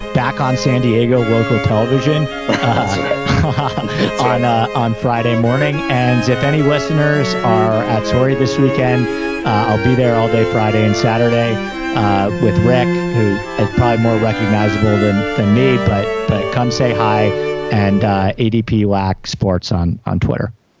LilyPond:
<<
  \new Staff \with { instrumentName = "violin" } { \time 4/4 \tempo 4 = 105 dis''2 f''4 dis''4 | f''2 dis''2~ | dis''4 cis''8 fis''8 gis''4 fis''8 e''8 | dis''8 e''4 dis''4 cis''4 gis''8~ |
gis''8 g''4 f''2 g''8~ | g''4. a''2~ a''8~ | a''4 g''4 f''4 e''4~ | e''8 d''2.~ d''8 | }
  \new Staff \with { instrumentName = "violin" } { \time 4/4 c''2 cis''4 dis''4~ | dis''8 cis''16 c''16 cis''4 c''2~ | c''4 cis''8 c''8 cis''8 dis''4 cis''8~ | cis''4. c''4 gis'4.~ |
gis'8 ais'4 a'4 d''4.~ | d''8 c''2.~ c''8 | f''4. e''4 d''4. | cis''4 a'2. | }
  \new Staff \with { instrumentName = "viola" } { \time 4/4 gis'1~ | gis'1~ | gis'4. fis'8 e'8 dis'8 gis'4~ | gis'8 a'8 fis'8 dis'8 e'16 fis'16 e'4.~ |
e'4. f'2~ f'8~ | f'8 e'4 f'2 g'8 | f'8 e'8 d'8 e'8 f'8 a'8 ais'4 | a'8 g'8 fis'2. | }
  \new Staff \with { instrumentName = "cello" } { \time 4/4 gis2 cis'4 c'4 | cis'4 cis4 gis2~ | gis4 e'8 dis'8 cis'8 c'4 cis'8~ | cis'8 fis4 gis4 cis4 cis'8~ |
cis'8 c'8 cis'8 d'8 c'8 ais8 a8 ais8 | g8 c'4 f4. f'8 e'8 | d'8 c'8 b8 cis'8 d'4 g4 | a4 d2. | }
>>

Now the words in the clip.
back on San Diego local television uh, on uh, on Friday morning. And if any listeners are at Torrey this weekend, uh, I'll be there all day Friday and Saturday uh, with Rick, who is probably more recognizable than than me. But but come say hi and uh, ADP Lack Sports on on Twitter.